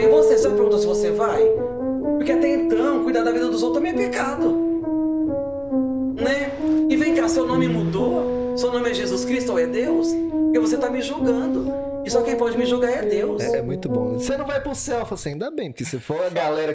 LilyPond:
\new Staff \with { instrumentName = "tuba" } { \time 4/4 \tempo 4 = 134 a4 gis2 a8 b8 | c'8 d'8 e'2.~ | e'8. b4 e'4 dis'4 cis'16~ | cis'8. c'4 cis'4 dis'4 e'16~ |
e'8. e4 b2~ b16~ | b2 e'4 dis'4 | cis'4 c'4 cis'4 ais4 | b4 gis4 ais8 fis8 b4 | }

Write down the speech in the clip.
E você? Você já perguntou se você vai? Porque até então, cuidar da vida dos outros também é pecado. Né? E vem cá, seu nome mudou? Seu nome é Jesus Cristo ou é Deus? Porque você tá me julgando. E só quem pode me julgar é Deus. É, é muito bom. né? Você não vai pro céu, eu falo assim, ainda bem, porque se for a galera